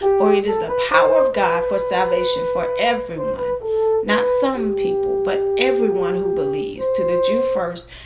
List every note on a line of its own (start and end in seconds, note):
0.01 0.46 G4
0.46 0.67 A4
0.67 0.89 B4
0.91 1.33 C5
1.33 3.13 B4
3.16 3.37 C5
3.37 3.59 B4
3.61 4.06 A4
4.06 4.51 B4
4.54 6.77 G4
6.77 7.64 C5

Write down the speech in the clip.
for it is the power of God for salvation for everyone, not some people, but everyone who believes, to the Jew first